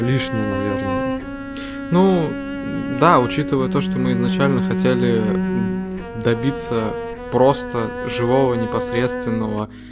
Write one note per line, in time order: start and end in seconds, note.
0.00 1.20 C4
1.21 3.57 C#4
3.57 5.97 F#3
5.99 7.17 A#3
7.17 9.57 B3